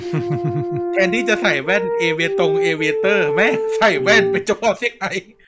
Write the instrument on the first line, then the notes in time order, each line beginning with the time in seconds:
horn
0.00 F4
1.63 A#4
2.19 G4
2.76 A4
3.89 G4